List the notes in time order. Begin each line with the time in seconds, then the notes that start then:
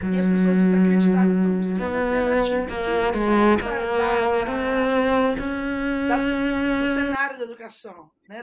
0.02 F#3
1.78 B3
2.69 A#3
3.13 G#3
3.61 A#3
4.46 C4
5.38 C#4